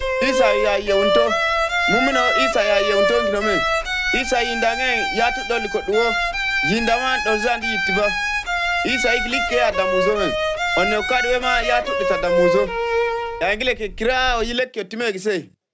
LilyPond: \new Staff \with { instrumentName = "violin" } { \time 4/4 \tempo 4 = 142 c''2 d''4 e''4 | f''4 e''4 d''2 | e''4 fis''4 g''2~ | g''2 f''4 g''4 |
gis''2 g''4 gis''4 | f''4 fis''4 f''8 dis''8 cis''4 | dis''4 f''4 fis''4 f''8 dis''8 | cis''4 c''4 ais'2 | }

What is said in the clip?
Isa ya ye unto. Mumino isa ya ye unto kinome. Isa yindange yatu doli kotuo. Yindaman dozandi yitiba. Isa iklike ya damuzo men. Onne kadwe ma yatu deta damuzo. Yangile ke kira o yile ke time gise.